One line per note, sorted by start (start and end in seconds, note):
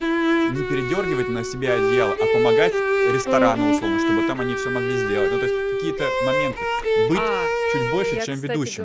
0.00 0.54 E4
0.54 1.63 F#4
1.65 2.17 G4
2.17 2.71 A4
2.71 3.26 G4
3.26 3.53 C4
3.55 3.81 D4
3.81 4.36 E4
4.36 5.98 G4
5.98 6.52 C5
6.56 6.83 A#4
6.83 7.11 A4
7.11 8.19 A#4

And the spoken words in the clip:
не передергивать на себя одеяло, а помогать ресторану условно, чтобы там они все могли сделать. Ну, то есть какие-то моменты. Быть А, чуть больше, Я, чем кстати ведущим.